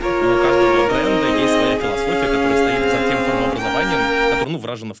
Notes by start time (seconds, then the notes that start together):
0.00 A#3 F4 A#4 C#5
0.87 C4 D#4 D#5
1.33 G#4
1.80 C#4 F5
2.70 C4
3.56 A#3 A#4 G5